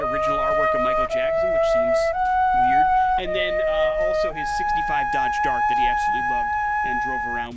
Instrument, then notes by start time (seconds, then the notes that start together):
flute
0.00 D#5
1.08 E5
2.12 F#5
3.23 D#5
4.30 G#5